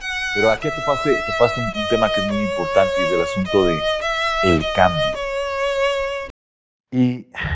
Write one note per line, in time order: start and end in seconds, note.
0.00 0.57 F#5
0.61 1.74 E5
1.74 2.30 D#5
2.30 3.44 C#5
3.45 4.01 D#5
4.01 4.58 E5
4.60 5.14 D#5
5.14 6.29 C#5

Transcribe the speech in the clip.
pero aquí topaste, topaste un, un, tema que es muy importante y es el asunto de el cambio. Y